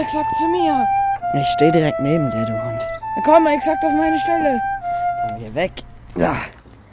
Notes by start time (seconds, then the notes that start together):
0.00 A5
0.57 G5
1.20 F5
1.79 E5
3.01 A5
3.59 G5
4.80 F5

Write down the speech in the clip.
exakt zu mir. Ich stehe direkt neben dir, du Hund. Dann komm exakt auf meine Stelle. Dann geh weg. Ja.